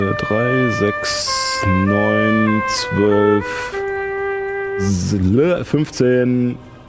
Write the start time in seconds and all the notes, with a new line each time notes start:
0.00 D5
1.26 C5
1.86 D5
2.47 C5
2.77 B4
3.10 A4
3.40 B4
3.72 G4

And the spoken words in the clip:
3, 6, 9, 12, 15,